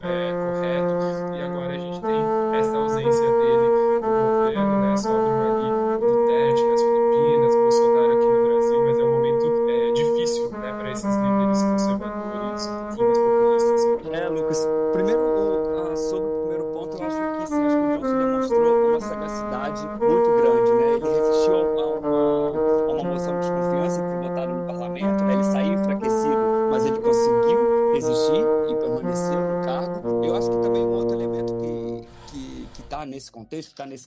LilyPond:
\new Staff \with { instrumentName = "bassoon" } { \time 4/4 \tempo 4 = 60 f2 a4 ais4 | a8 g8 a4 ais2~ | ais2~ ais8 gis8 g4 | gis4 ais4 dis2~ |
dis4 dis'8 d'8 c'8 ais8 gis4 | ais4 dis4 d8 dis8 f4~ | f4 g4 a4 ais4 | dis4 f4 ais,2 | }